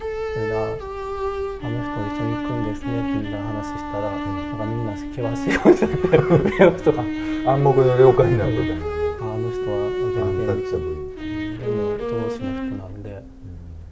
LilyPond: \new Staff \with { instrumentName = "viola" } { \time 4/4 \tempo 4 = 150 a'2 g'2 | d'2. cis'4 | d'1~ | d'4 cis'4 fis'2~ |
fis'4 dis'2 fis'4~ | fis'8 f'8 dis'4 gis'4 fis'4~ | fis'1 | dis'4 gis4 ais4 c'4 | }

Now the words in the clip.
それでああの人と一緒に行くんですねってみんな話したら、うん。なんかみんな険しい顔してて上の人が暗黙の了解になってたんやもああの人はう全然アンタッチャブルみたでも上司の人なんで